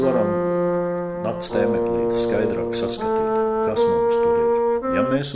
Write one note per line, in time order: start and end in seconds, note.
0.00 1.46 F3
1.49 2.97 A#2
2.97 3.71 A3
3.74 4.80 A#3
4.80 5.17 C4